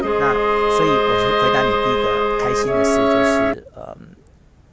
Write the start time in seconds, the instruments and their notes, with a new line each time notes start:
0.00 bassoon G#3, clarinet G#4, oboe C5, flute D#5
2.66 bassoon C#4, oboe C#5, flute E5